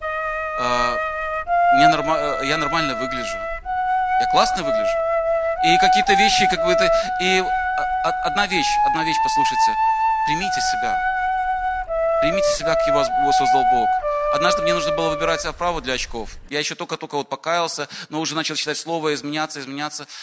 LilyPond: \new Staff \with { instrumentName = "flute" } { \time 4/4 \tempo 4 = 124 dis''2. f''4 | e''2.~ e''8 fis''8~ | fis''4. e''2 fis''8~ | fis''8 g''8 fis''8 e''4 fis''4.~ |
fis''4. gis''4 a''4.~ | a''4. fis''2~ fis''8~ | fis''8 e''4 d''8 e''4 fis''4~ | fis''4 d''2. | }